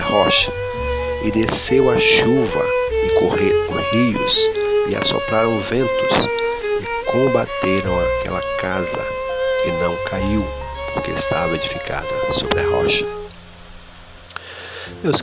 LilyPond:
\new Staff \with { instrumentName = "violin" } { \time 4/4 \tempo 4 = 145 cis''4 b'2. | a'2 b'4 a'4 | gis'4 cis''4 b'8 a'8 gis'4 | cis''2 c''4 ais'4 |
gis'8 ais'8 c''4 cis''4 c''4 | cis''4 c''2.~ | c''2 cis''2~ | cis''4 c''4 gis'2 | }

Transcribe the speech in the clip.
a rocha, e desceu a chuva, e correram rios, e assopraram ventos, e combateram aquela casa, e não caiu, porque estava edificada sobre a rocha. Meus